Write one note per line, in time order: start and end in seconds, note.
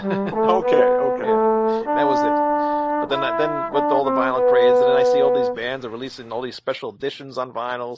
0.00 0.31 G3
0.33 0.60 A3
0.60 1.22 B3
1.23 1.85 A3
1.85 3.08 D4
3.11 3.72 E4
3.72 4.02 D4
4.02 4.33 C4
4.33 5.56 B3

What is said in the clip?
Okay. Okay. Yeah. and that was it. But then, I, then with all the vinyl craze, and then I see all these bands are releasing all these special editions on vinyl.